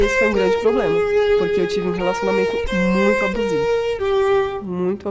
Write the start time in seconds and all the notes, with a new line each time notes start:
0.01 C5
0.33 A#4
0.65 G#4
1.98 A#4
2.67 C5
3.34 A#4
3.98 G4